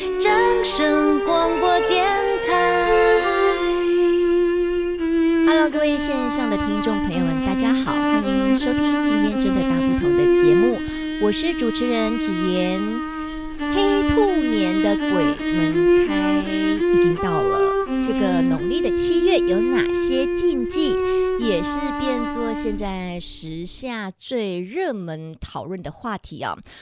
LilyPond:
\new Staff \with { instrumentName = "viola" } { \time 4/4 \tempo 4 = 84 fis'4 g'4 a'4 ais'4 | a'8 g'8 f'2 e'4 | d'2 c'4 d'8 c'8 | d'4 c'4 f'4 dis'4~ |
dis'2. d'4 | dis'4 d'8 dis'8 f'8 d'8 dis'8 f'8 | g'4 c'4 f'2~ | f'4 fis'4 d'2 | }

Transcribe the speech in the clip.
掌声广播电台。Hello，各位线上的听众朋友们，大家好，欢迎收听今天真的大不同的节目，我是主持人芷妍。黑兔年的鬼门开已经到了。这个农历的七月有哪些禁忌，也是变作现在时下最热门讨论的话题啊。